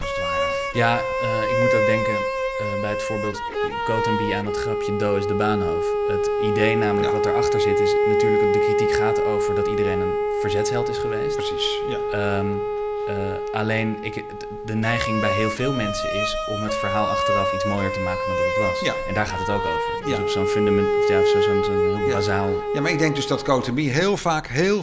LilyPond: \new Staff \with { instrumentName = "violin" } { \time 4/4 \tempo 4 = 81 cis''4 c''2.~ | c''8 ais'16 gis'16 ais'4 gis'2~ | gis'1~ | gis'1~ |
gis'1 | cis''4 dis''4. cis''4. | c''2 ais'4 gis'4~ | gis'1 | }